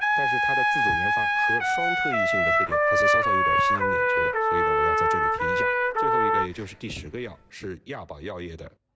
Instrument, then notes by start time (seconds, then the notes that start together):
trumpet
0.00 G#5
1.60 F#5
2.12 E5
2.70 D5
3.22 C#5
3.79 B4
4.34 A4
5.39 B4
5.95 A4